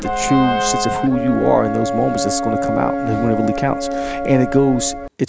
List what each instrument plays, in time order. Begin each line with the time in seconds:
0.00 bassoon G#3, clarinet G#4, oboe C5, flute F#5
1.06 bassoon C#4, oboe C#5, flute F5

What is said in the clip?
the true sense of who you are in those moments that's going to come out and when it really counts. And it goes, it